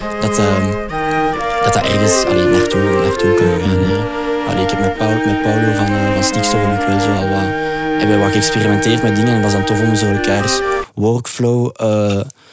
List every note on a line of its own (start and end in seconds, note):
0.00 0.89 G#3
0.00 0.88 G#4
0.00 0.89 C5
0.00 0.90 D#5
0.89 1.34 D#3
0.89 2.02 A#4
0.89 1.32 D#5
0.89 1.36 G5
1.32 1.80 A#3
1.32 1.77 D5
1.38 1.81 F5
1.80 2.25 C4
1.80 2.48 C5
1.80 2.24 D#5
2.02 2.13 A4
2.13 2.23 G4
2.23 2.71 D4
2.23 2.68 F4
2.23 2.69 D5
2.49 3.16 A#4
2.70 2.93 D#4
2.70 3.15 G4
2.70 3.38 C5
2.94 3.15 C4
3.15 3.37 F4
3.15 3.48 F4
3.15 3.61 A4
3.38 3.60 F3
3.38 4.50 A#4
3.48 3.59 D#4
3.59 4.95 A#3
3.59 4.94 D4
3.59 5.88 A#4
4.50 4.95 F5
4.95 6.76 D#4
4.95 5.42 D#4
4.95 6.31 G5
5.43 5.89 D4
5.88 6.31 C4
5.88 6.74 C5
6.31 6.75 G#3
6.31 7.20 F5
6.74 7.20 A#3
6.74 7.21 D4
6.74 10.35 A#4
7.20 9.46 D#3
7.20 10.14 D#4
7.20 10.81 G5
9.46 10.14 D#4
10.14 10.37 D4
10.14 10.38 F4
10.38 10.60 C4
10.38 10.83 G4
10.38 10.60 D#5
10.60 10.83 A#3
10.60 10.83 D5